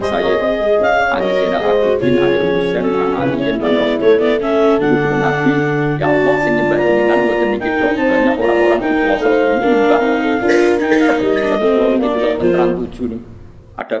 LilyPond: <<
  \new Staff \with { instrumentName = "clarinet" } { \time 4/4 \tempo 4 = 150 dis''2 f''4 dis''4~ | dis''4 cis''2 a'4 | b'8 cis''8 d''4 cis''8 d''8 e''4 | fis''2. a''4~ |
a''4 ais''2 g''4 | a''4 ais''4 g''4 f''4~ | f''2. g''8 f''8 | dis''2 d''4 c''4 | }
  \new Staff \with { instrumentName = "horn" } { \time 4/4 c''8 cis''8 dis''4. cis''4. | c''4 gis'2 fis'4 | e'2. a'4~ | a'2. d''4~ |
d''2. ais'4 | c''4 d''4 ais'4 c''4 | ais'4. a'8 ais'2~ | ais'4 c''4 ais'2 | }
  \new Staff \with { instrumentName = "viola" } { \time 4/4 gis'2. ais'4 | gis'8 fis'8 f'4 cis'2~ | cis'4 b4 a8 b8 cis'4 | d'2. fis'4 |
f'2. dis'4~ | dis'4 f'4 dis'2 | d'4 dis'4 f'4 dis'4~ | dis'8 d'8 c'4 d'8 dis'8 f'4 | }
  \new Staff \with { instrumentName = "tuba" } { \time 4/4 gis8 ais8 c'8 gis8 cis'4 fis4 | gis4 cis4 f4 fis4 | cis4 gis4 a2 | d2. d'4~ |
d'4 ais2 dis'8 d'8 | c'4 ais4 dis'4 a4 | ais4 c'4 d'4 dis'4 | g4 a4 ais4 f4 | }
>>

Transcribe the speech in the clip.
Sayyid Ali Zainal Abidin Anil Husain an Aliyin an Rasulillah. Iku sudah Nabi, ya Allah sing nyembah jenengan buat niki tok. Banyak orang-orang di pelosok bumi nyembah. Terus kalau ingin dulu tentang tujuh nih, ada